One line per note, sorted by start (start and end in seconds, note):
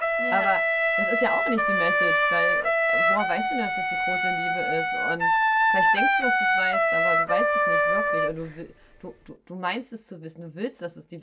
0.00 1.57 E5
1.57 2.63 D5
2.64 3.17 E5
3.18 5.18 F#5
5.19 5.96 A5
5.96 6.22 G5
6.22 6.72 F#5
6.72 7.26 E5
7.28 8.34 D5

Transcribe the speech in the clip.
Ja. Aber das ist ja auch nicht die Message, weil woher weißt du denn, dass das die große Liebe ist? Und vielleicht denkst du, dass du es weißt, aber du weißt es nicht wirklich. Oder du, will- du, du, du meinst es zu wissen, du willst, dass es die